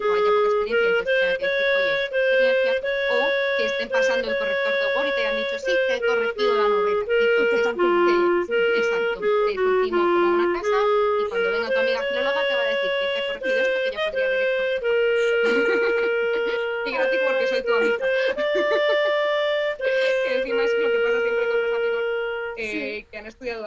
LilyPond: \new Staff \with { instrumentName = "clarinet" } { \time 4/4 \tempo 4 = 85 gis'4 ais'8 c''8 cis''4 c''4 | cis''4. c''8 cis''2 | c''8 ais'8 gis'4 ais'4 f'4 | ais'4 gis'8 fis'8 f'4 gis'4 |
ais'8 c''8 cis''2 c''8. dis''16 | c''4 ais'2. | c''4 ais'8 c''8 d''2 | c''4 ais'2. | }